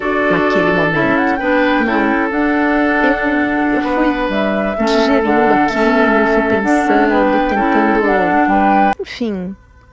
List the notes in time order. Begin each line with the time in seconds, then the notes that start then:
0.00 D4 F#4 A4 D5
0.92 C#4 E4 E5
1.17 F#5
1.35 B3 D4 B4 G5
1.85 C#4 E4 A4
2.30 D4 F#5
3.82 B3 B4
4.28 G3 E5
4.77 A3 C#4 A4
5.23 D3 D4 F#5
5.68 A3 C#4 E5
6.61 D4 F#5
6.84 C#4
7.08 B3 B4 G5
7.54 C#4 E4 A4
8.01 D4 F#5
8.47 G3 B4 G5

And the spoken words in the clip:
naquele momento. Não. Eu, eu fui digerindo aquilo e fui pensando, tentando, enfim,